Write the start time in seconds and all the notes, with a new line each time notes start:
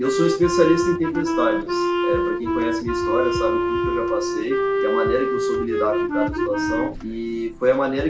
0.00 G4
0.39 F4
1.00 E4
1.12 D4
1.23 E4
1.65 F4
2.41 E4
2.85 F4
4.47 G4
5.68 G#4
5.89 F4
6.08 D4
6.30 D#4
6.37 F4
6.50 D#4